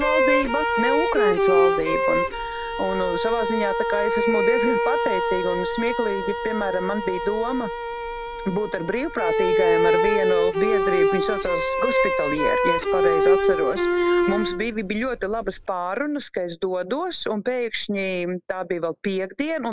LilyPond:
\new Staff \with { instrumentName = "violin" } { \time 4/4 \tempo 4 = 131 c''4 ais'4. gis'8 g'4 | c''4 ais'2.~ | ais'1~ | ais'1~ |
ais'1 | a'2. g'4~ | g'4 c''2 b'4 | g'2 f'2 | }